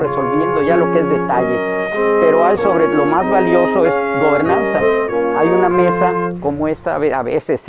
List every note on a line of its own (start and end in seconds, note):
0.00 0.63 C#3
0.00 0.63 F4
0.00 1.28 G#4
0.00 1.31 C#5
0.63 1.30 F3
0.63 1.89 C#4
1.28 1.92 F#3
1.28 1.91 A#4
1.28 2.57 D#5
1.92 2.55 G#3
1.92 2.58 C4
1.92 2.26 G#4
2.26 2.58 F#4
2.55 3.18 A#3
2.55 3.17 C#4
2.55 3.20 F4
2.55 3.17 C#5
3.17 3.82 C4
3.17 3.80 D#4
3.17 4.47 G#4
3.17 3.80 D#5
3.82 4.45 C#4
3.82 4.78 C#4
3.82 4.45 F5
4.45 4.77 G3
4.45 4.76 A#4
4.45 5.08 D#5
4.76 5.09 A3
4.76 5.09 C4
4.76 5.07 C5
5.07 5.72 A#3
5.07 5.41 C#4
5.07 5.38 F4
5.07 5.71 C#5
5.41 5.69 D#4
5.41 5.73 G4
5.69 6.32 F4
5.69 6.37 A4
5.69 6.35 C5
5.77 6.40 F3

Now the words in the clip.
resolviendo, ya lo que es detalle. Pero hay sobre lo más valioso es gobernanza. Hay una mesa como esta, a veces